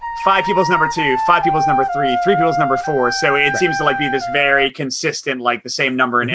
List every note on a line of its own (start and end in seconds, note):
0.00 0.94 A#5
0.95 1.41 A5
1.41 1.88 G5
1.88 2.82 F5
2.82 4.20 G5
4.20 4.67 F5